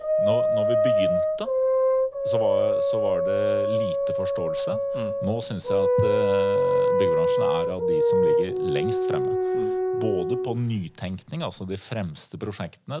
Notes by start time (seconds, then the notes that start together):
0.00 D#5
1.44 C5
2.12 C#5
5.64 B4
7.78 A#4
8.47 F#4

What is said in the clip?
når, når, vi begynte, så var, så var, det lite forståelse. Mm. Nå syns jeg at uh, byggebransjen er av de som ligger lengst fremme. Mm. Både på nytenkning, altså de fremste prosjektene.